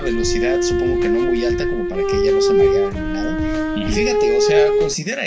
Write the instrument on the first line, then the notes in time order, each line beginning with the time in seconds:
viola
0.00 F4
1.94 G4
2.94 D#4
3.92 G#4